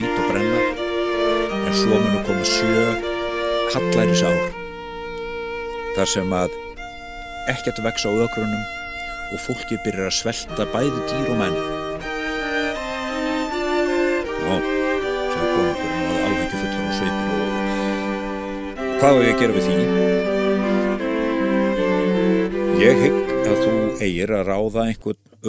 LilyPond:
<<
  \new Staff \with { instrumentName = "violin" } { \time 4/4 \tempo 4 = 80 ais'8 c''8 d''4 dis''4 f''4 | d''4 c''4 ais'2~ | ais'4 f''2.~ | f''2 dis''2 |
g''4 a''2 g''4~ | g''1~ | g''4 e''4 d''2 | c''2 b'4 c''4 | }
  \new Staff \with { instrumentName = "violin" } { \time 4/4 f'4 ais'2 c''4 | ais'4 a'4 ais'2~ | ais'1~ | ais'1 |
dis''2 d''8 c''8 ais'8 c''8 | d''4 c''4 b'2~ | b'4 g'4 a'4 g'8 f'8 | e'4 a'4 g'2 | }
  \new Staff \with { instrumentName = "viola" } { \time 4/4 d'8 dis'8 f'4 g'4 f'4~ | f'2 d'2~ | d'1~ | d'2 g'2 |
ais'4 c''8 dis'8 f'4 g'4~ | g'8 f'8 dis'4 d'2~ | d'4 c'2 b4 | c'4 d'8 e'8 f'4 e'4 | }
  \new Staff \with { instrumentName = "cello" } { \time 4/4 ais4. a8 g4 a4 | ais4 f4 ais2~ | ais1~ | ais2 dis2 |
dis'8 d'8 c'4 d'4 dis'4 | b4 c'4 g2~ | g4 c'4 fis4 g4 | a8 g8 fis4 g4 c4 | }
>>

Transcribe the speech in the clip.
býta og brenna en svo munu koma sjö hallæris ár þar sem að ekkert vex á ögrunum og fólki byrjar að svelta bæði dýr og menn Nó, segði konungurinn og varð áhyggjufullur á sveipin og, hvað er ég að gera við því? Ég hygg að þú eigir að ráða einhvern